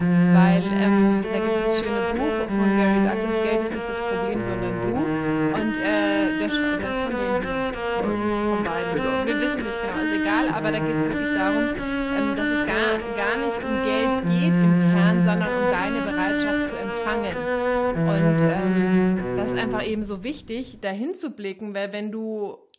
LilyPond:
\new Staff \with { instrumentName = "cello" } { \time 4/4 \tempo 4 = 97 f4 g4 a4 ais8 a8 | g4 a4 ais4 ais,4 | dis4 dis'4. d'8 c'8 b8 | c'8 ais8 gis4 ais8 c'8 d'8 ais8 |
dis'4 dis4 d'4 cis'4 | d'8 a8 ais4 c'4 f4~ | f4 b8 cis'8 d'4 ais4 | b4 e4 fis4 b,4 | }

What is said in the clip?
Weil ähm, da gibt's dieses schöne Buch von Gary Douglas, Geld ist nicht das Problem, sondern du. Und äh, der Schra oder ist von denen hier? Beiden. Von beiden. Egal. Wir wissen es nicht genau, ist egal, aber da geht's wirklich darum, ähm, dass es gar, gar nicht um Geld geht im Kern, sondern um deine Bereitschaft zu empfangen. Und ähm, das ist einfach eben so wichtig, dahin zu blicken, weil wenn du